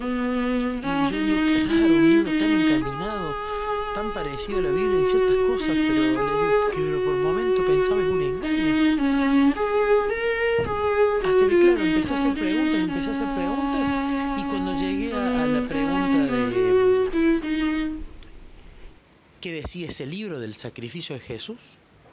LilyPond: \new Staff \with { instrumentName = "viola" } { \time 4/4 \tempo 4 = 107 b4. cis'8 dis'4 e'4 | dis'4 gis'2. | fis'2 dis'4 gis'4 | fis'2. dis'4 |
cis'4 gis'4 ais'4 gis'4 | fis'8 f'8 dis'8 cis'8 dis'4 cis'4~ | cis'2. b4 | cis'4 b8 fis'4 e'8 dis'4 | }